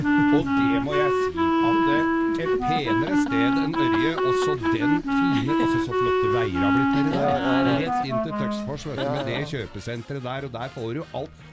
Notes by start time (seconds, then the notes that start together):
0.00 D4
0.42 C#4
0.88 F#4
1.34 E4
2.42 F#4
2.58 B3
2.84 E4
3.07 D4
3.25 C#4
3.72 E4
4.13 F#4
4.60 E4
4.77 D4
5.04 C#4
5.44 E4
5.88 F#4
6.50 C#4
7.19 B3
7.39 C#4
7.83 B3
8.07 A3
8.26 G#3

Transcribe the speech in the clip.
Og det må jeg si at eh, et penere sted enn Ørje, også den fine Altså så flotte veier har blitt nedi der. Rett inn til Tøksfors vet du, med det kjøpesenteret der, og der får du alt.